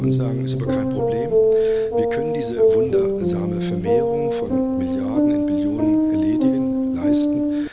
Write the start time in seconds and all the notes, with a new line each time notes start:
0.00 C3
0.66 C4
0.98 A#3
1.29 A3
1.91 A#3
2.56 A3
2.90 G3
3.20 F3
3.84 A#3
4.49 C4
5.13 D4
5.78 D#4
6.39 C4
7.01 D4